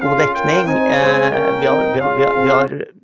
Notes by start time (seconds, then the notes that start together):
0.00 C#4 F4 G#4 F5
0.34 A#4 G5
0.65 C4 D#4 C5 G#5
0.99 G#3 C4
1.31 A#3 C#4 A#4 G5
1.65 C4 D#4
1.99 C#4 F4 G#4 F5
2.35 C4